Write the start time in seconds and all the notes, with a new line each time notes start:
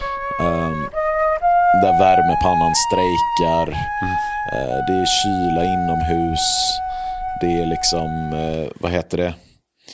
0.00 C#5
0.93 D#5
1.41 F5
1.83 F#5
2.29 G#5
2.74 A#5
3.72 G#5
4.63 F#5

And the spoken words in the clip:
Ehm, där värmepannan strejkar. Eh, det är kyla inomhus. Det är liksom, eh, vad heter det?